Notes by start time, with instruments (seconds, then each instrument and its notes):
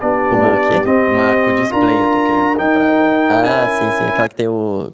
0.00 tuba B3, trombone D4, horn G4, trumpet D5
0.84 trombone C4, tuba C4, trumpet D#5
1.69 tuba D4, trombone F4, horn A#4, trumpet A#5
2.57 trombone D#4, tuba D#4, trumpet G5
3.43 tuba C#4, trombone E4, trumpet G#5